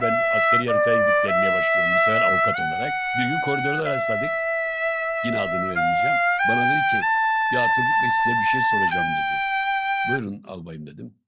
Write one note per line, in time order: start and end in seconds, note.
0.00 0.64 E5
0.67 1.27 D5
1.27 2.54 E5
2.54 3.82 F#5
3.84 5.75 E5
5.75 6.39 F5
6.39 7.01 G5
7.01 8.90 A5
8.90 10.18 G5